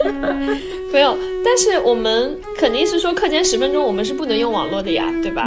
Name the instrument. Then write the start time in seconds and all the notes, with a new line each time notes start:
viola
0.00 C#4
0.60 F#4
2.42 G#4
3.02 F#4
4.24 C#4
4.50 D#4
4.85 E4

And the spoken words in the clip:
没有。但是我们肯定是说课间十分钟我们是不能用网络的呀，对吧？